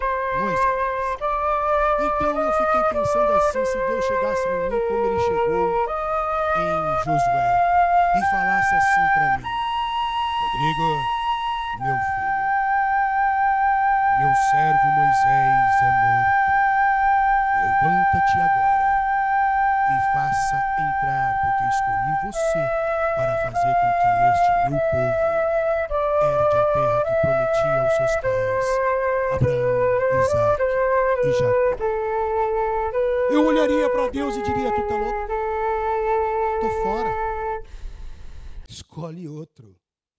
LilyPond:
\new Staff \with { instrumentName = "flute" } { \time 4/4 \tempo 4 = 51 c''4 d''4 dis''8 d''8 c''4 | ais'4 dis''4 f''4 g''4 | ais''2 g''2~ | g''1~ |
g''2. e''4 | f''4 e''4 d''4 e''4 | c''4 b'8 c''16 d''16 c''8 b'8 a'4 | b'4 gis'4 a'2 | }